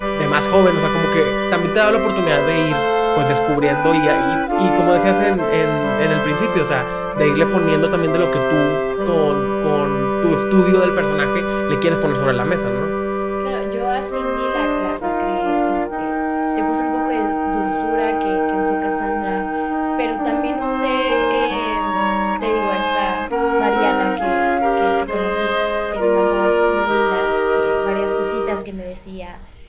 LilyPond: <<
  \new Staff \with { instrumentName = "flute" } { \time 4/4 \tempo 4 = 67 d''2 e''4 f''4 | g''4 f''4 e''4 d''4~ | d''4 e''4 d''2~ | d''2.~ d''8. dis''16~ |
dis''8. f''4 g''2~ g''16~ | g''2.~ g''8 gis''8 | ais''4 gis''4 fis''4 f''4 | dis''4 d''4 dis''2 | }
  \new Staff \with { instrumentName = "oboe" } { \time 4/4 b'2 c''2 | b'4 a'8 b'8 c''2 | b'4 c''4 b'2~ | b'2.~ b'8. c''16~ |
c''8. ais'2.~ ais'16~ | ais'2. c''4 | cis''4 c''4 ais'4 gis'8 ais'8 | c''4 ais'2. | }
  \new Staff \with { instrumentName = "clarinet" } { \time 4/4 g'2. a'4 | d'8 e'8 f'8 g'8 a'2 | g'1~ | g'1~ |
g'8. f'4 dis'2~ dis'16~ | dis'1~ | dis'2 cis'8 dis'8 f'8 g'8 | gis'4 f'4 g'2 | }
  \new Staff \with { instrumentName = "bassoon" } { \time 4/4 g2 c'8 b8 a4 | b8 cis'8 d'4 a8 g8 f4 | g4 c4 g2~ | g2.~ g8. c'16~ |
c'16 d'8 dis'8 d'8 dis'2 dis16~ | dis2 dis'8 d'8 c'8 ais8 | gis8 g8 gis4 ais8 c'8 cis'4 | gis4 ais4 dis2 | }
>>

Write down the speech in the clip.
de más joven, o sea, como que también te da la oportunidad de ir pues descubriendo y, y, como decías en, en, en, el principio, o sea, de irle poniendo también de lo que tú con, con, tu estudio del personaje le quieres poner sobre la mesa, ¿no? Claro, yo a Cindy la, la, la creé, este, le puse un poco de dulzura que, que usó Cassandra, pero también usé, eh, te digo, esta Mariana que, que, que, conocí, que es un amor, es muy linda, eh, varias cositas que me decía,